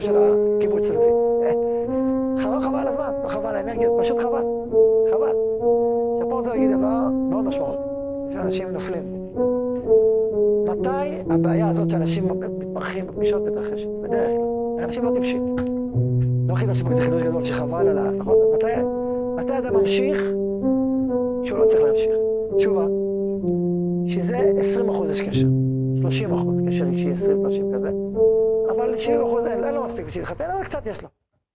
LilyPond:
\new Staff \with { instrumentName = "tuba" } { \time 4/4 \tempo 4 = 64 gis4 ais4 c'4 cis'4 | ais4 a4 ais4 c'4 | cis'4 fis4 b8 a8 gis8 fis8 | e4 fis4 gis4 ais4 |
b4 b,4 b4 g8 a8 | b4 g4 c'8 b8 a4 | g4 f4 g4 c4 | f4 g4 a4 ais4 | }